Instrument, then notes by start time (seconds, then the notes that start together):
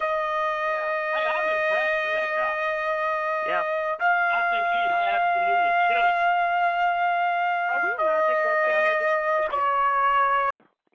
trumpet
0.00 D#5
3.99 F5
7.98 D#5
9.51 C#5